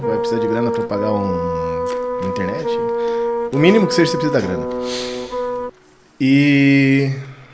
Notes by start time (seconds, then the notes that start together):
0.00 A#3
0.89 B3
2.62 A#3
3.52 B3
4.40 B2
5.29 B3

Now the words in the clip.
Vai precisar de grana para pagar um internet. O mínimo que seja, você precisa da grana. E